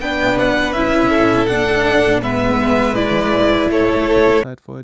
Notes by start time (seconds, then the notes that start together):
0.00 B3 D4 B4 G5
0.39 F#5
0.72 C#4 E4 E5
1.09 A4
1.46 D4 F#5
2.21 G#3 B3 B4 E5
2.94 E4 D5
3.69 A3 A4 C#5